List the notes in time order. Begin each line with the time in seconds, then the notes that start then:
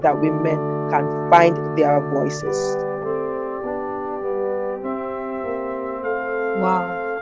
0.00 D3 A3 F#4 D5
2.40 G3 B3 G4
3.00 A3 C4
3.62 B3 D4
4.20 G3 B3
4.80 C4 E5
5.43 A#3
6.01 A3 A4 F5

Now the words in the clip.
that women can find their voices. Wow.